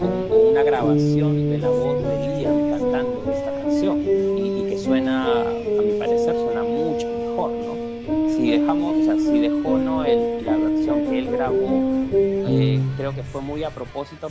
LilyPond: \new Staff \with { instrumentName = "tuba" } { \time 4/4 \tempo 4 = 149 fis8. a4~ a16 d2 | b4 cis'4 d'4 b4 | cis'4 d'4 g2 | c'4 ais4 gis4 ais4~ |
ais1 | dis'4 d'4 dis'4 d'4 | c'4 ais4 dis'4 d'8 c'8 | b8 g8 c'4 g4 c4 | }